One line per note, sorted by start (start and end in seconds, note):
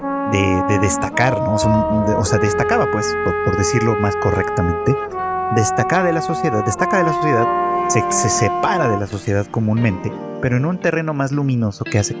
0.00 1.12 C#4
1.12 2.25 D#4
2.26 5.09 G#4
5.09 6.77 F#4
6.77 9.04 F4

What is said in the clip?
de, destacar, ¿no? O sea, destacaba, pues, por, decirlo más correctamente, destaca de la sociedad, destaca de la sociedad, se, se separa de la sociedad comúnmente, pero en un terreno más luminoso que hace